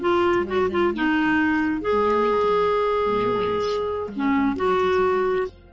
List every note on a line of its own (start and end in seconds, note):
0.00 0.46 F4
0.47 0.70 F#4
0.70 0.93 F4
0.94 1.81 D#4
1.81 4.10 G#4
4.15 4.56 C#4
4.56 5.48 F#4